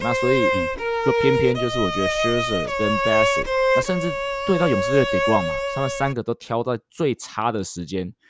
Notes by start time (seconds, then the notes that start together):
0.00 C5
0.77 A#4
1.54 D#5
2.67 C#5
3.45 C5
3.84 C#5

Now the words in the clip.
那所以，嗯，就偏偏就是我觉得 Scherzer 跟 Bassett，那甚至对到勇士队的 Degrom 嘛，他们三个都挑在最差的时间